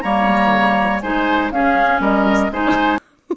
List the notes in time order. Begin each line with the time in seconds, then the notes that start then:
0.00 G3 A#3 C#5 A#5
1.01 G#3 D#4 C5 G#5
1.51 C#4 G#4 F5
1.99 G3 A#4 D#5
2.51 G#3 D#4 C5 G#5